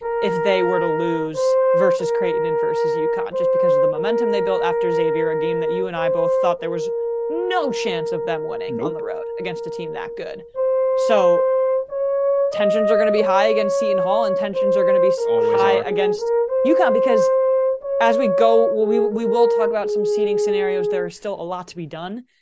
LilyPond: \new Staff \with { instrumentName = "horn" } { \time 4/4 \tempo 4 = 91 ais'2 c''4 ais'4~ | ais'4 c''4 ais'2~ | ais'4 c''4 ais'2~ | ais'1 |
c''2 cis''4 dis''4 | cis''2 c''4 ais'4 | gis'8 ais'8 c''2 cis''4~ | cis''8 gis'8 ais'4 gis'2 | }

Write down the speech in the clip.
if they were to lose versus Creighton and versus UConn, just because of the momentum they built after Xavier, a game that you and I both thought there was no chance of them winning nope. on the road against a team that good. So tensions are going to be high against Seton Hall, and tensions are going to be Always high are. against UConn because as we go, well, we we will talk about some seating scenarios. There is still a lot to be done,